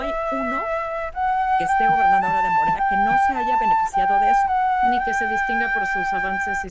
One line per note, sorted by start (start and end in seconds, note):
0.00 1.11 E5
1.14 1.67 F#5
1.67 2.21 G5
2.21 2.76 A5
2.78 3.33 G5
3.34 3.89 A5
3.92 4.47 G5
4.47 4.99 F#5
4.99 6.66 G5